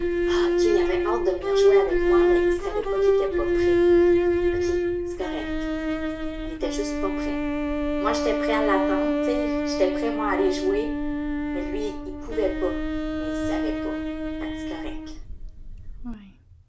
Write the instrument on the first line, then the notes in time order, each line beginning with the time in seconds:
viola
0.00 F4
1.41 G4
1.89 F4
2.60 G4
2.71 G#4
2.84 G4
3.31 F4
5.18 D#4
6.59 D4
12.30 D#4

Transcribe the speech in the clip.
ah, OK, il avait hâte de venir jouer avec moi, mais il ne savait pas qu'il n'était pas prêt. OK, c'est correct. Il était juste pas prêt. Moi, j'étais prêt à l'attendre, tu sais, j'étais prêt, moi, à aller jouer, mais lui, il pouvait pas, mais il savait pas. Fait que c'est correct. Oui.